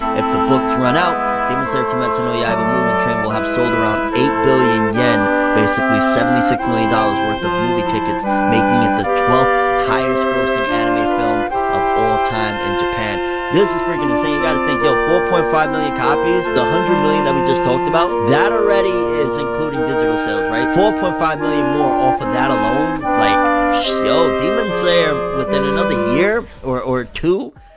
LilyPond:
<<
  \new Staff \with { instrumentName = "flute" } { \time 4/4 \tempo 4 = 73 a'4 b'4 c''4 d''4 | e''4 c''4 d''4 e''8 f''8 | g''4 a''4 g''4 f''4 | e''4 f''4 g''4 a''4~ |
a''2 g''2 | a''2 d''2 | g''2 gis''8 g''8 gis''4 | g''8 f''8 dis''4 d''2 | }
  \new Staff \with { instrumentName = "oboe" } { \time 4/4 e'2. a'4 | b'4 a'4 g'2 | c''2 b'4 d''4 | c''4. b'8 c''2~ |
c''4 d''2 c''4~ | c''2 ais'2~ | ais'2. c''4 | d''4 c''2 b'4 | }
  \new Staff \with { instrumentName = "clarinet" } { \time 4/4 c'4 b4 a2 | e'2 d'4 c'8 d'8 | e'4 f'8 e'8 d'4 g'4~ | g'4 f'4 g'4 f'4~ |
f'2. e'4 | f'1 | dis'2 f'4 dis'4 | d'4 g'4 gis'4 g'8 f'8 | }
  \new Staff \with { instrumentName = "bassoon" } { \time 4/4 a4 gis4 a4 fis4 | gis4 a4 b4 c'4 | c4 f4 g4 b4 | c'4 d'4 e'4 f'4~ |
f'8 e'8 d'8 c'8 ais4 c'8 ais8 | a8 g8 f4 ais4 ais,4 | dis4 dis'4 d'4 c'4 | b4 c'4 f4 g4 | }
>>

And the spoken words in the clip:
If the books run out, Demon Slayer Kimetsu no Yaiba Mugen Train will have sold around 8 billion yen, basically $76 million worth of movie tickets, making it the 12th highest grossing anime film of all time in Japan. This is freaking insane. You gotta think, yo, 4.5 million copies, the 100 million that we just talked about, that already is including digital sales, right? 4.5 million more off of that alone, like, yo, Demon Slayer within another year or, or two